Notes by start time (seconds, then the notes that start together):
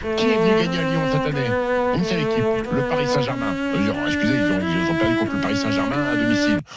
0.02 A3
0.65 C4
1.32 B3
1.98 A3
2.65 B3
3.28 C#4
3.94 D4
4.60 E4
5.26 C#4
5.94 D4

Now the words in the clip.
Qui est venu gagner à Lyon cette année? Une seule équipe, le Paris Saint-Germain. Euh, excusez, ils ont, ils ont perdu contre le Paris Saint-Germain à domicile.